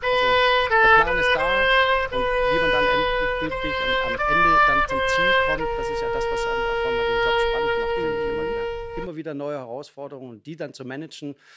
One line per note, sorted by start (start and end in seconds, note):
0.02 0.70 B4
0.70 1.05 A4
1.06 1.38 B4
1.38 2.07 C5
2.11 3.49 B4
3.49 4.18 C5
4.18 4.87 D5
4.88 5.58 C5
5.58 9.07 A#4